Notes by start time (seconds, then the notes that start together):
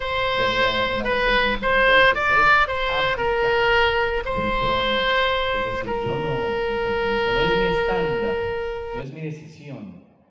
0.00 C5
1.04 B4
1.62 C5
2.14 D5
2.67 C5
3.17 A#4
4.25 C5
5.86 A#4